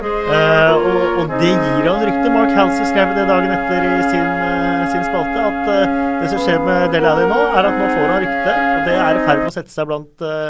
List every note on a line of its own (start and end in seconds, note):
0.00 0.64 G#3
0.00 0.63 G#4
0.00 0.65 C5
0.00 0.63 D#5
0.64 1.27 A#3
0.64 1.27 F4
0.64 1.27 A#4
0.64 1.27 C#5
1.27 1.89 C4
1.27 1.90 D#4
1.27 6.96 G#4
1.27 1.91 D#5
1.89 3.15 C#4
1.89 7.61 C#4
1.89 6.95 F5
3.18 5.70 C#3
5.70 6.33 C#4
6.34 6.97 B3
6.95 7.60 A#3
6.95 7.60 A#4
6.95 8.21 F#5
7.60 8.19 C4
7.60 8.23 D#4
7.60 9.49 G#4
8.19 8.82 C#4
8.19 8.86 C#4
8.19 8.86 F5
8.86 9.49 C4
8.86 9.49 D#4
8.86 9.49 D#5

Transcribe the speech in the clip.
Uh, og, og det gir han rykte. Mark Halsey skrev det dagen etter i sin, uh, sin spalte at uh, det som skjer med Dele Alli nå, er at nå får han rykte, og det er i ferd med å sette seg blant